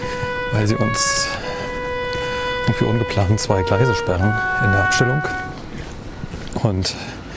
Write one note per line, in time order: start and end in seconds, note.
0.00 0.68 B4
0.68 1.37 C#5
1.42 3.48 B4
3.48 4.18 A#4
4.20 5.59 F#4